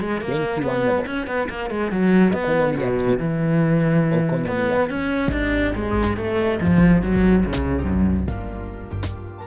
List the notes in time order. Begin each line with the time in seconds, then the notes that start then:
0.00 G#3
0.21 A#3
0.62 B3
1.06 C#4
1.26 B3
1.49 A#3
1.69 G#3
1.91 F#3
2.32 B3
2.77 B2
3.18 E3
4.47 B3
4.89 C#4
5.31 D4
5.75 G#3
6.17 A3
6.60 F3
7.02 F#3
7.45 C#3
7.83 F#2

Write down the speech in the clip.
元気ワンレベルお好み焼き。お好み焼き。